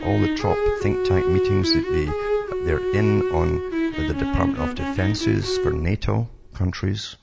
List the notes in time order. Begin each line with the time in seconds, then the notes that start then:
0.00 D#4
0.39 G#4
0.80 F#4
1.63 E4
1.83 F#4
2.07 G#4
2.47 F#4
3.71 E4
3.92 D#4
4.12 C#4
4.55 B3
4.77 C#4
4.97 D#4
5.20 E4
5.43 F#4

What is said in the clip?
all the top think tank meetings that they, they're in on the Department of Defenses for NATO countries.